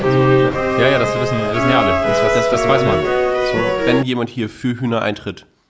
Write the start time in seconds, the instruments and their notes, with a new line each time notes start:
0.00 double bass C3, viola D#4 G4, clarinet C5
0.51 double bass C4, viola G4 C5, clarinet D#5
1.01 double bass G#3, viola G#4
1.53 double bass C#4, viola C#5, clarinet E5
2.03 double bass G#3, viola B4
2.50 double bass A#3, viola F#4
2.57 viola C#5
3.03 double bass B3, clarinet D#5
3.34 viola B4
3.54 double bass F#3, clarinet C#5
3.78 viola E4 A#4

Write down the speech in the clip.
So, ne? Ja, ja, das wissen, wissen ja alle. Das, das, das, wissen weiß alle. man. So, wenn jemand hier für Hühner eintritt,